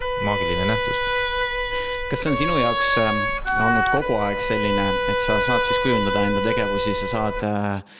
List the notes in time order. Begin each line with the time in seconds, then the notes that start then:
0.00 B4
2.25 C#5
3.44 F#4
4.00 B4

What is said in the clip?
maagiline nähtus kas see on sinu jaoks äh, olnud kogu aeg selline, et sa saad siis kujundada enda tegevusi, sa saad äh,